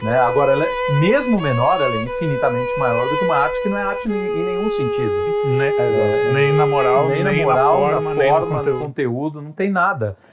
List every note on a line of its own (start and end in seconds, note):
0.00 1.36 B4
1.38 2.05 C#5
2.05 4.07 B4
4.07 8.84 G#4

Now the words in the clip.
Né? Agora, ela é- mesmo menor, ela é infinitamente maior do que uma arte que não é arte em, em nenhum sentido. Ne- é, exato. É, nem na moral, nem, nem, na moral, na forma, nem no conteúdo. conteúdo, não tem nada.